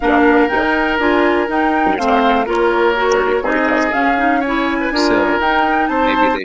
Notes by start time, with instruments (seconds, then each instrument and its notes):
0.00 bassoon A#3, clarinet D4, oboe A#4, flute F5
0.48 clarinet D#4, bassoon D#4, flute G5
0.98 bassoon D4, clarinet F4, flute G#5
1.48 clarinet D#4, bassoon D#4, flute G5
1.97 bassoon A3, clarinet C4, oboe C5, flute F5
2.45 bassoon A#3, clarinet F4, oboe A#4, flute C#5
2.95 clarinet F#4
3.41 bassoon C4, clarinet D#4, oboe G#4, flute D#5
3.91 clarinet C#4, bassoon C#4, flute F5
4.17 clarinet D#4
4.40 oboe C#5, flute G#5
4.46 clarinet E4
4.80 oboe B4
4.91 bassoon D4, clarinet F4, oboe A#4
5.39 bassoon D#4, clarinet D#4, flute G5
5.87 bassoon C4, oboe C5, flute A5